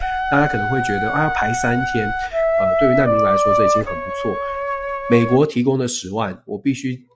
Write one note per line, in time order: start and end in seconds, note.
0.00 2.30 F#5
2.30 3.05 E5
3.05 3.82 D5
3.85 5.37 C#5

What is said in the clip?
大家可能会觉得啊，排三天，呃，对于难民来说这已经很不错。美国提供的十万，我必须。